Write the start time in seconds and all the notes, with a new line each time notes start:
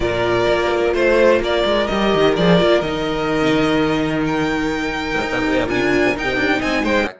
0.00 A#2 F4 A#4 D5
0.48 A#3
0.93 A3 C5
1.40 A#3 A#4 D5
1.64 G#3
1.87 G3 G4 D#5
2.14 D#3
2.36 F3 G#4 D5
2.59 A#3 F4
2.81 D#3 D#4 D#5
4.26 G5
5.21 D#4
5.66 D4 F4 G#5
6.16 D#4 G5
6.36 D4
6.57 C4 D#5 G#5
6.83 G#3 C5 G5